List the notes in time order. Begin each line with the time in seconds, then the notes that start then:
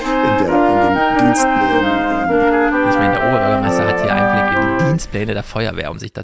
0.00 C4 D#4 C5 G#5
0.45 D4 F4 A#4 F5
0.93 D#4 G5
1.14 D4
1.36 C4 C5
1.70 A#3
1.82 G#3 F5
2.27 A#3 D4 A#4
2.51 G#4
2.70 B3 G4 G5
2.93 F5
3.18 C4 E5
3.62 F3 A4 D5
3.85 B3
3.98 A3
4.07 G3 B3 G4
4.51 C3 E4 C5